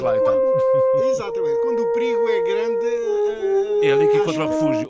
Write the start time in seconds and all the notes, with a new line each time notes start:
0.00 C5
1.23 A#4
3.03 G#4
3.39 G4
3.65 G#4
4.26 D#4